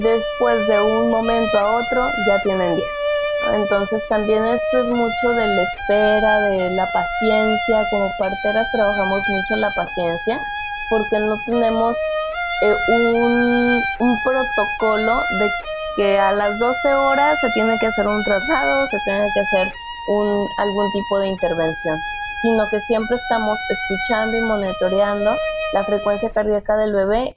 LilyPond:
\new Staff \with { instrumentName = "violin" } { \time 4/4 \tempo 4 = 73 d''4. dis''8 f''4 d''4~ | d''4 dis''4 f''4 g''4 | f''2 g''2 | gis''2 dis''4 f''4 |
g''4 gis''4 f''4 dis''4 | f''2 fis''4 gis''4 | ais''2 gis''2 | fis''2 dis''2 | }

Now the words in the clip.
después de un momento a otro ya tienen 10. Entonces también esto es mucho de la espera, de la paciencia. Como parteras trabajamos mucho la paciencia porque no tenemos eh, un, un protocolo de que a las 12 horas se tiene que hacer un traslado, se tiene que hacer un, algún tipo de intervención sino que siempre estamos escuchando y monitoreando la frecuencia cardíaca del bebé